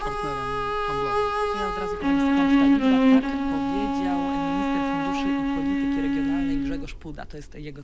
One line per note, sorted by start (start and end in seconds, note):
0.00 2.00 G#4
2.01 2.79 C#4
2.79 3.19 C4
3.22 6.82 C#4